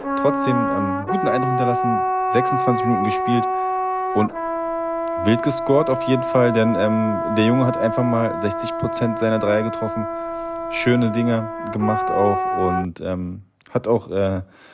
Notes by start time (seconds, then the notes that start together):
0.00 C#4
1.07 F#4
4.29 E4
11.80 F#4